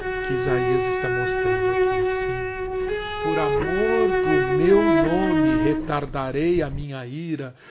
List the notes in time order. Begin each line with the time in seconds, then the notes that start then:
0.00 F#4
2.88 G#4
3.62 F#4
4.70 E4
5.07 D#4